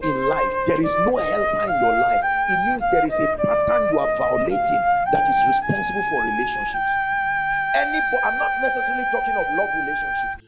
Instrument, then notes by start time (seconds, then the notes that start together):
flute
0.01 C5
0.83 D5
1.14 D#5
1.67 F5
2.21 G5
2.80 F5
3.08 D#5
3.37 D5
3.91 D#5
4.50 F5
5.05 G5
5.61 G#5
6.73 G5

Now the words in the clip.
in life. There is no helper in your life. It means there is a pattern you are violating that is responsible for relationships anybody i'm not necessarily talking of love relationships